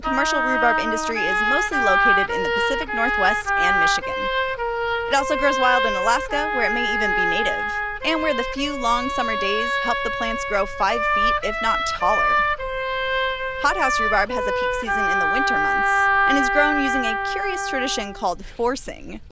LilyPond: \new Staff \with { instrumentName = "oboe" } { \time 4/4 \tempo 4 = 105 dis'2 gis'4 g'4 | ais'4 gis'4 g'4 c''4 | ais'4 c''2 gis'4~ | gis'2 c''4 cis''4~ |
cis''2. d''4 | e''4 d''4 c''2 | d''4 b'4 g'2~ | g'1 | }